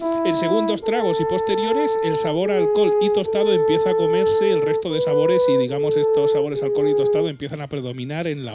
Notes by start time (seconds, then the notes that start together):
0.00 E4
0.82 A4
2.41 G#4
3.24 A4
4.87 B4
5.68 A4
6.51 G#4